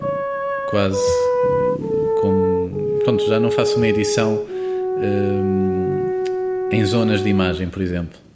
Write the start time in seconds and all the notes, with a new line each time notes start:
0.00 C#5
0.90 B4
1.80 A4
2.72 G#4
4.47 F#4